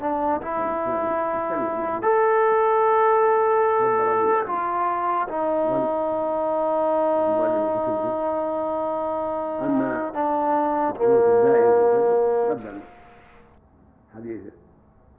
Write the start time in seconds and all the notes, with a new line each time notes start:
0.00 D4
0.41 E4
2.02 A4
4.46 F4
5.28 D#4
10.14 D4
10.95 A#3